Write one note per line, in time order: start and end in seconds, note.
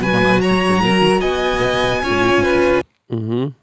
0.00 1.21 F#3
0.00 2.04 F#4
0.00 0.41 B4
0.00 0.40 G#5
0.40 0.82 C#5
0.40 1.21 A#5
0.83 1.20 A#4
1.20 2.02 B3
1.20 2.01 D#5
1.20 2.81 G#5
2.02 2.81 C#4
2.02 2.81 F4
2.02 2.42 C#5
2.42 2.81 B4